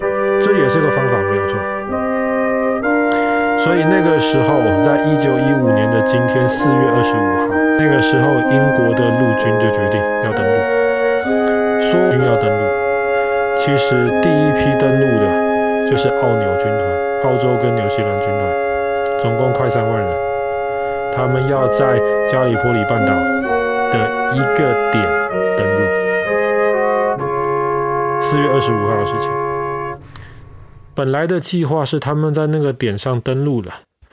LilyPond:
<<
  \new Staff \with { instrumentName = "trumpet" } { \time 4/4 \tempo 4 = 64 d''2 dis''4 f''4 | g''2 gis''2 | g''4. gis''4. fis''4~ | fis''4 f''2 gis''4~ |
gis''4 f''2.~ | f''2. dis''4 | f''4 fis''4 f''4 dis''4~ | dis''4 cis''2. | }
  \new Staff \with { instrumentName = "horn" } { \time 4/4 b'2 c''4 ais'4~ | ais'2 c''4 ais'4~ | ais'4 c''2 cis''4 | dis''4 cis''2 dis''4~ |
dis''4 cis''2.~ | cis''2. c''4 | cis''1 | c''4 gis'2. | }
  \new Staff \with { instrumentName = "trombone" } { \time 4/4 g'2. f'4 | dis'2. f'4 | dis'2. ais'4 | gis'1~ |
gis'1~ | gis'1~ | gis'4 fis'4 gis'4 ais'4 | gis'8 fis'8 f'2. | }
  \new Staff \with { instrumentName = "tuba" } { \time 4/4 g2 c'4 d'4 | dis'4 d'4 c'4 d'4 | dis'4 c'4 gis4 ais4 | c'4 cis'2 c'4~ |
c'4 cis'2.~ | cis'2. gis4 | cis'8 c'8 ais4 gis4 fis4 | gis4 cis2. | }
>>